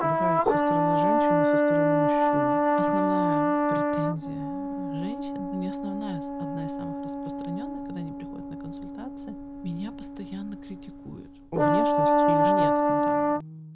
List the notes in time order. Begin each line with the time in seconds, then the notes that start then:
0.00 E4
0.48 D4
4.15 C#4
11.56 D4